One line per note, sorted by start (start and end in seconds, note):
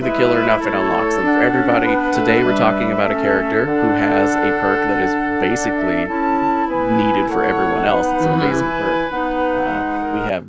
0.00 0.61 G#3
0.00 1.22 E4
0.00 0.59 B4
0.00 0.61 E5
0.59 1.21 A3
0.59 1.81 A4
0.59 1.23 C#5
1.21 1.51 D4
1.21 3.04 D4
1.21 2.43 F#5
1.52 1.83 C#4
1.81 2.12 B3
1.81 3.03 B4
2.12 2.42 A3
2.43 3.01 G3
2.43 3.64 E5
3.01 3.61 A3
3.01 3.65 C#4
3.07 6.68 A4
3.64 5.46 D3
3.64 6.06 D4
3.64 5.76 F#5
5.47 6.08 D4
5.76 6.06 E5
6.06 6.67 C#4
6.06 7.87 E4
6.06 6.68 A5
6.67 7.27 B3
6.67 7.28 B4
6.67 7.29 G#5
7.27 7.87 A3
7.27 7.88 C#5
7.27 8.48 F#5
7.87 8.48 B3
7.87 8.48 D#4
7.87 10.00 B4
8.48 9.08 E3
8.48 9.09 E4
8.48 9.09 G#5
9.09 9.69 B3
9.09 10.29 D#4
9.09 10.29 F#5
9.69 10.29 G#3
10.02 10.29 A#4